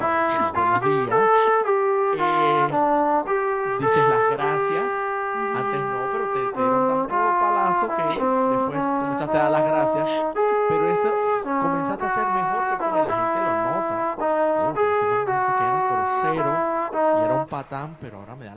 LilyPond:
\new Staff \with { instrumentName = "trombone" } { \time 4/4 \tempo 4 = 110 e'4 f'8 g'8 a'4 g'4 | f'4 d'4 g'4 a'4 | g'1 | c'4 f'4. e'8 c'4 |
cis'4 dis'2 gis'4~ | gis'4 cis'4 fis'4. e'16 dis'16 | e'2 dis'4 gis'4 | fis'2 e'4 dis'4 | }